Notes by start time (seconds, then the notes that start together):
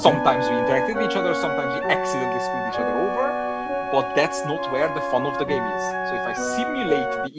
0.00 B3 D4 B4 G#5
0.92 A#3 C#4 C#5 F#5
1.81 F#3 F#4 A5
2.72 B3 D5 G#5
3.65 C#4 C#5
4.56 F4
5.45 F#3 F#4 A5
5.92 G#5
6.36 B3 D#5 F#5
6.84 A#3 C#5